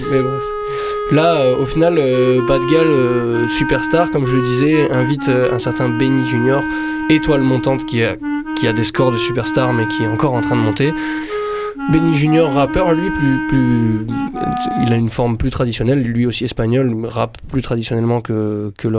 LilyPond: \new Staff \with { instrumentName = "clarinet" } { \time 4/4 \tempo 4 = 128 gis'1~ | gis'8 fis'8 f'2 dis'4~ | dis'4 fis'4 e'8 dis'8 cis'8 fis'8 | dis'1~ |
dis'4. d'8 dis'4 f'4 | dis'2 d'4 dis'4 | gis'4 cis'4 b8 cis'8 dis'4~ | dis'2 cis'8 b4. | }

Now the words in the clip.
Mais bref. Là, euh, au final, euh, Bad Gal, euh, superstar, comme je le disais, invite un certain Benny Junior, étoile montante qui a, qui a des scores de superstar, mais qui est encore en train de monter. Benny Junior, rappeur, lui, plus, plus, il a une forme plus traditionnelle, lui aussi espagnol, rappe plus traditionnellement que, que le